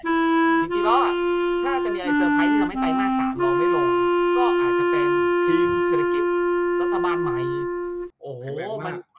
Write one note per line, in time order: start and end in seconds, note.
0.03 0.67 E4
0.67 2.02 F4
2.03 2.70 D4
2.71 3.35 C4
3.35 8.07 F4